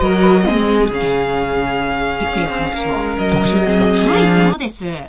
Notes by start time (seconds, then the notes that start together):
0.00 F#3 F#4 A#4 D#5
0.43 G#3 C4 G#4
0.89 C#3 C#4 F5
2.27 C#4
2.48 C4
2.72 A#3 A#4
2.94 G#3
3.18 F#3 D#5
3.64 C4 G#4
4.07 F3 D4 F5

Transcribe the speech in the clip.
講座について、じっくりお話を特集ですか？はい、そうです。